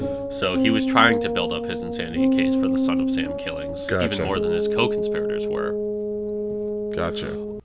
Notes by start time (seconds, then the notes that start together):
0.00 C#4
0.53 C4
1.06 A#3
2.15 C4
3.22 C#4
4.33 G#3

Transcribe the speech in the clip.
So he was trying to build up his insanity case for the son of Sam killings, even more than his co-conspirators were. Gotcha.